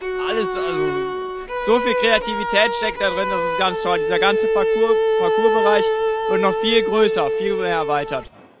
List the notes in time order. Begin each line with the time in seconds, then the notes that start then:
0.01 F#4
1.48 B4
2.21 A#4
2.95 B4
3.66 A4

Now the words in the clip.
alles, also so viel Kreativität steckt da drin, das ist ganz toll. Dieser ganze Parcours, Parcoursbereich wird noch viel größer, viel mehr erweitert.